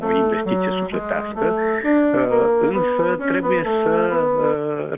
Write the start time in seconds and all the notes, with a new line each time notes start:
0.01 A3
0.44 F#3
0.91 G#3
1.34 A3
1.83 D4
2.30 A#3
2.72 B3
3.18 C#4
3.41 B3
3.63 A3
4.09 B3